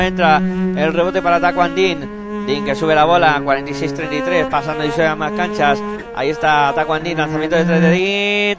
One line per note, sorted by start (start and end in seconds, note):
0.00 0.99 F#3
1.01 2.01 C#4
2.01 3.00 G#3
3.00 4.00 C#3
4.01 4.51 C4
4.51 4.99 A#3
4.99 5.99 G#3
6.00 7.00 A#3
7.01 7.50 D#3
7.50 7.99 F3